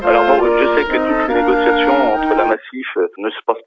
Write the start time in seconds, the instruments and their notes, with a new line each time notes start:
0.00 bassoon A3, clarinet F4, oboe C5, flute F5
0.39 bassoon A#3, oboe A#4, flute D5
0.86 bassoon C4, clarinet D#4, flute D#5
1.08 oboe A4
1.27 bassoon A#3, clarinet D4, oboe A#4, flute F5
2.12 clarinet D#4, bassoon D#4, flute G5
2.35 clarinet F4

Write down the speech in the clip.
Alors bon, je sais que toutes les négociations entre la Massif euh, ne se passent